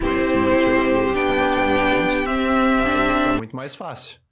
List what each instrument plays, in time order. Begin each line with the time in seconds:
0.00 cello C4, viola E4, violin G4 C5
1.13 cello B3, viola D4, violin G5
2.25 cello C4, viola C4, violin E5
2.84 viola D4